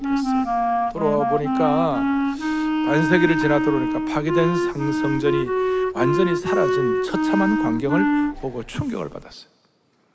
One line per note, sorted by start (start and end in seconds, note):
0.00 0.22 C#4
0.22 0.44 C4
0.44 0.92 A#3
0.93 1.16 G#3
1.16 1.40 A#3
1.41 1.88 C4
1.88 2.36 C#4
2.37 4.25 D#4
4.25 4.72 F4
4.74 5.22 D#4
5.22 5.44 F4
5.44 5.91 F#4
5.95 6.41 F4
6.41 7.08 F#4
7.08 7.79 D#4
7.85 8.33 D4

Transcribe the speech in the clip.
됐어요. 돌아와 보니까 반세기를 지나 돌아오니까 파괴된 성전이 완전히 사라진 처참한 광경을 보고 충격을 받았어요.